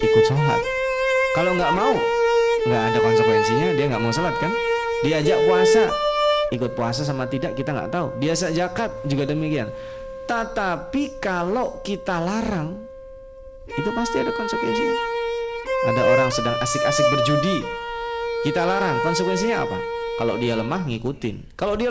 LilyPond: \new Staff \with { instrumentName = "violin" } { \time 4/4 \tempo 4 = 92 a'8 ais'8 c''4. ais'16 a'16 ais'4 | a'2 ais'2 | a'4 d''4 c''2~ | c''1~ |
c''1~ | c''4 ais'2. | c''4 d''2 ais'4~ | ais'1 | }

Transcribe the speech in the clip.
ikut sholat. Kalau nggak mau, nggak ada konsekuensinya, dia nggak mau sholat kan? Diajak puasa, ikut puasa sama tidak kita nggak tahu. Biasa zakat juga demikian. Tetapi kalau kita larang, itu pasti ada konsekuensinya. Ada orang sedang asik-asik berjudi, kita larang, konsekuensinya apa? Kalau dia lemah ngikutin. Kalau dia